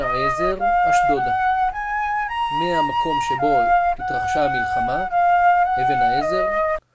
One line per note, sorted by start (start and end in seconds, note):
0.00 0.55 D#5
0.59 1.14 F5
1.14 1.71 F#5
1.72 2.28 G#5
2.28 3.38 A#5
3.38 3.94 F5
3.98 5.10 F#5
5.10 5.64 F5
5.64 6.20 F#5
6.20 6.77 D#5